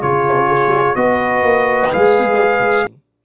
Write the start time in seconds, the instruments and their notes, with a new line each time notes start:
0.00 tuba C#3, trombone F4, horn G#4, trumpet C#5
0.95 tuba B3, trombone F#4, horn B4, trumpet D#5
1.42 tuba A#3
1.91 tuba G#3, trombone G#4, trumpet F5